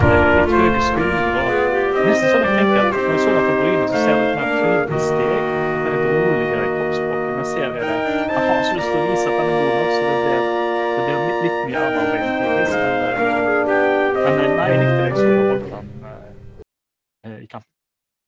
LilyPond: <<
  \new Staff \with { instrumentName = "trumpet" } { \time 4/4 \tempo 4 = 123 ais'4 c''4 d''2 | dis''4 d''4 c''2 | f''2 dis''2~ | dis''1 |
g''4 a''4 ais''2~ | ais''1 | g''2 f''2 | g''4 dis''2 d''4 | }
  \new Staff \with { instrumentName = "clarinet" } { \time 4/4 f'2 ais'4 gis'8 g'8~ | g'8 c''4 b'8 g'2 | c''4 ais'8 gis'8 fis'2~ | fis'1 |
ais'4 c''4 d''2~ | d''1 | ais'4 c''2 ais'8 gis'8 | g'2 c''4 b'4 | }
  \new Staff \with { instrumentName = "horn" } { \time 4/4 d'4 f'2. | dis'8 c'8 g'8. f'16 dis'2~ | dis'4 d'4 ais2~ | ais1 |
dis'2 f'2~ | f'1 | dis'2. d'4~ | d'4 c'8 d'8 dis'8 f'8 g'4 | }
  \new Staff \with { instrumentName = "double bass" } { \time 4/4 ais4 a4 ais4 b4 | c'4 g4 c'2 | a4 ais4 dis2~ | dis1 |
dis'8 d'8 c'4 ais2~ | ais1 | dis'8 d'8 c'8 ais8 gis4 ais4 | b4 c'4 c4 g4 | }
>>